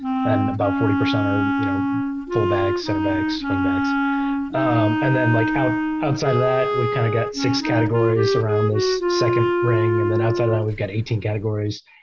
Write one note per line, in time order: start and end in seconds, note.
0.00 0.56 C4
0.59 2.27 C#4
2.27 2.82 F4
2.82 3.38 D#4
3.39 4.51 C#4
4.51 6.19 D#4
6.20 7.33 G#4
7.33 7.60 C#4
7.60 7.88 D#4
7.90 8.14 F4
8.14 8.42 G4
8.44 8.71 G#4
8.71 8.99 F#4
8.99 10.67 F4